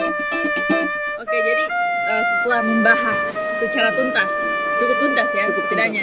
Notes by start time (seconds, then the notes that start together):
0.00 D5
1.27 D#5
1.69 F5
2.48 D5
3.34 D#5
4.17 D5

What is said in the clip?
Oke, jadi eh, setelah membahas secara tuntas, cukup tuntas ya, Cukup setidaknya.